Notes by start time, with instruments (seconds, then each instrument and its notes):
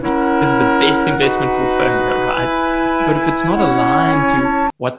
0.00 bassoon C#4, clarinet E4, oboe A#4, flute F#5
1.18 bassoon D#4, clarinet F#4, oboe B4
2.33 clarinet E4, bassoon E4, flute G#5
3.52 bassoon C#4, oboe C#5, flute F#5
4.10 flute G#5
4.43 flute A5